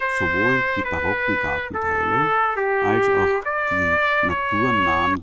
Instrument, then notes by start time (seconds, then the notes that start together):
trumpet
0.00 C5
0.84 B4
1.73 A4
2.56 G4
3.44 D5
4.29 C#5